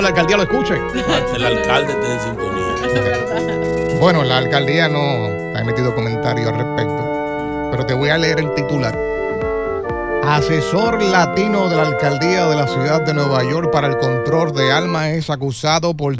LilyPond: <<
  \new Staff \with { instrumentName = "trumpet" } { \time 4/4 \tempo 4 = 128 cis''2. dis''4 | b'4 cis''4 dis''4 e''4~ | e''1~ | e''4 fis''2.~ |
fis''2 e''2~ | e''4 d''4 e''4 f''4~ | f''1~ | f''8 dis''8 d''2 c''4 | }
  \new Staff \with { instrumentName = "horn" } { \time 4/4 ais'4 gis'8 ais'8 b'4 ais'4 | gis'4 fis'2 gis'4~ | gis'1 | a'1~ |
a'4 b'2 a'4~ | a'8 g'8 f'4 ais'2 | a'4 c''4 ais'2 | a'4 f'2. | }
  \new Staff \with { instrumentName = "trombone" } { \time 4/4 fis'4 gis'4 fis'4 dis'4~ | dis'4 cis'4 b2~ | b1 | cis'4 d'2.~ |
d'1 | cis'4 d'4 g'4 c'4~ | c'4 f'8 dis'8 d'4 c'8 ais8 | c'4 ais2 c'4 | }
  \new Staff \with { instrumentName = "tuba" } { \time 4/4 fis4 f4 fis4 g4 | gis4 ais4 b4 e4~ | e1 | a4 d2 d'4~ |
d'8 cis'8 b8 a8 g8 e8 a8 g8 | a4 ais8 a8 g4 f4~ | f4 a4 ais4 f4~ | f4 ais2 a4 | }
>>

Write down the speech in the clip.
de la alcaldía lo escuche. El alcalde está en sintonía. Bueno, la alcaldía no ha emitido comentarios al respecto, pero te voy a leer el titular. Asesor latino de la alcaldía de la ciudad de Nueva York para el control de almas es acusado por